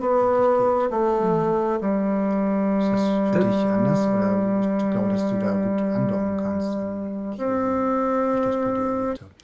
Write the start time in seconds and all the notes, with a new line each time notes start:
0.00 B3
0.90 A3
1.80 G3
7.37 C4